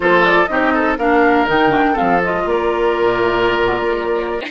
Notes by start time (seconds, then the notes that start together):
0.00 F3 F4 A4 C5
0.25 D5
0.46 C4 D#4 G4 D#5
0.73 A4
0.98 A#3 D4 A#4 F5
1.46 D#3 D#4 G5
1.71 D4
1.92 C4 A4 F5
2.00 F3
2.23 F4 D#5
2.45 A#3 A#4 D5